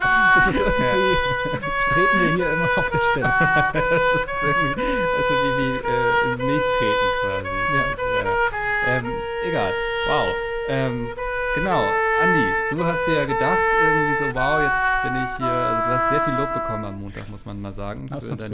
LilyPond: \new Staff \with { instrumentName = "oboe" } { \time 4/4 \tempo 4 = 113 fis'4 b'2 cis''4~ | cis''8 b'4 ais'8 fis'4 b'4 | cis''4 b'2 ais'4 | b'2 cis''4 b'8 ais'8 |
gis'4 ais'2.~ | ais'4 b'4 a'2 | b'4 a'2 fis'4~ | fis'4 e'2. | }